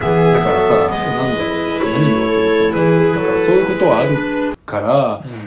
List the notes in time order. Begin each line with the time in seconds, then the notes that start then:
0.00 E3 B3 G#4 E5
0.44 F#3 A4
0.89 G#3 B4 D#5
1.36 E4
1.83 A3 C#5
2.27 A4
2.72 E3 G#4 B4
3.16 F#3 A4
3.61 G#3 B4
4.09 D4